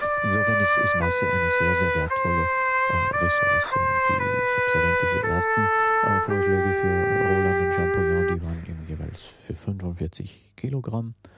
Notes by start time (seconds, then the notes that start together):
0.00 D5
1.01 B4
2.10 C5
3.12 D5
3.71 C5
4.19 B4
5.22 A4
6.29 G4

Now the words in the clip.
Insofern ist, ist Masse eine sehr, sehr wertvolle äh, Ressource. Und die, ich habe es erwähnt, diese ersten äh, Vorschläge für Roland und Champollion, die waren eben jeweils für 45 Kilogramm